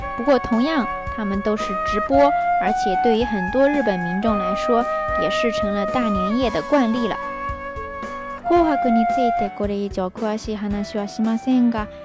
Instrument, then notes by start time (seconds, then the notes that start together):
flute
0.00 C#5
1.56 D#5
2.11 F5
2.62 F#5
3.19 G#5
4.22 D#5
6.29 C#5
8.43 F5